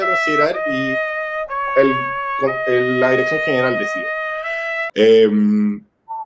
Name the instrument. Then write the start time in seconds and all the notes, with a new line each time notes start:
trumpet
0.00 E5
0.53 D#5
1.48 C#5
2.46 D#5
4.43 E5